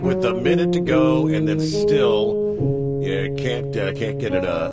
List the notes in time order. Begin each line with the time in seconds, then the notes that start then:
0.02 F#3
0.43 F3
0.86 D#3
1.71 G#3
2.59 C#3
4.28 C#4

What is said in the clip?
with a minute to go, and then still, yeah, can't uh, can't get in a,